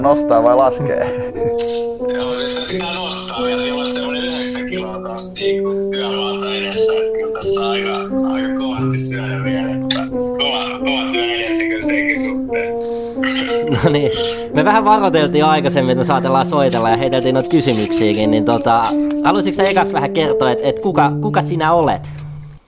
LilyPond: \new Staff \with { instrumentName = "tuba" } { \time 4/4 \tempo 4 = 89 d'4 b4 ais4 b4 | fis4 b2 fis4 | g2 a4 g4 | c'4 c4 c'4 b4 |
c'8 f'8 e'8 d'8 c'8 ais4 c'8 | ais8 a8 ais8 c'4 f4.~ | f4 f'4. e'8 d'8 cis'8 | d'4 g4 a4 d4 | }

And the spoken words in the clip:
nostaa vai laskea. Joo, sitä pitää nostaa vielä. Vielä olisi semmoinen 9 kiloa taas niinku työmaata edessä. Että kyllä tässä on aika, aika kovasti syödä vielä. Että kova, kova työ edessä kyllä senkin suhteen. No niin, me vähän varoiteltiin aikaisemmin, että me saatellaan soitella ja heiteltiin noita kysymyksiäkin, niin tota, haluaisitko sä ekaksi vähän kertoa, että, että kuka, kuka sinä olet?